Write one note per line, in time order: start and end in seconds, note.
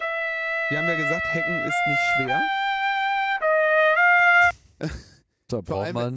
0.00 1.69 E5
1.69 2.25 F5
2.27 3.40 G5
3.41 3.96 D#5
3.96 4.51 F5